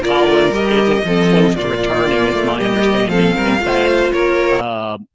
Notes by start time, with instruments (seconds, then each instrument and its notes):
0.00 cello A#3, viola F4, violin A#4 D5
0.27 cello A3
0.50 cello G3, viola G4, violin D#5
1.04 cello F3, viola C4, violin A4
1.55 cello A#2, viola A#3, violin F4 D5
2.07 cello A#3
2.32 cello A3
2.56 cello G3, violin G4 D#5
3.06 cello F3, viola C4, violin A4 F5
3.35 cello G3, violin A#4
3.58 cello A3, viola F4, violin C5
4.12 cello A#3, violin A#4 C#5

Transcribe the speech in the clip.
Collins isn't close to returning, is my understanding. In fact, uh,